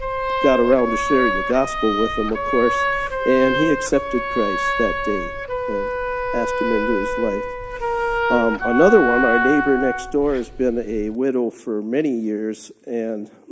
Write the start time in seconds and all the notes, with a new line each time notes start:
0.00 C5
0.76 C#5
1.53 D#5
2.34 C#5
3.10 C5
3.92 C#5
5.48 B4
7.80 A#4
8.59 F#4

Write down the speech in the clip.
got around to sharing the gospel with him, of course, and he accepted Christ that day and asked him into his life. Um, another one, our neighbor next door has been a widow for many years, and